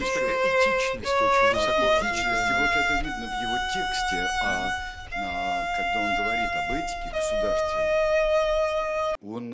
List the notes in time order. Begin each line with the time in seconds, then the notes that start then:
0.00 C5
1.04 C#5
1.53 D#5
2.01 F5
3.03 F#5
5.11 F5
7.12 D#5